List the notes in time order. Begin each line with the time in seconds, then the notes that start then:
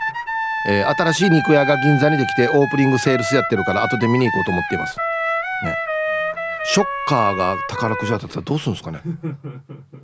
0.00 A5
0.13 A#5
0.26 A5
1.20 G5
2.60 G#5
3.04 E5
3.55 F#5
4.00 B5
4.24 A5
4.48 G#5
4.69 F#5
4.96 E5
5.43 F#5
5.64 E5
5.86 D#5
6.35 E5
6.59 D#5
6.78 C#5
7.74 B4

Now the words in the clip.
えー、新しい肉屋が銀座にできてオープニングセールスやってるから後で見に行こうと思っています。ね。ショッカーが宝くじ当たったらどうするんですかね。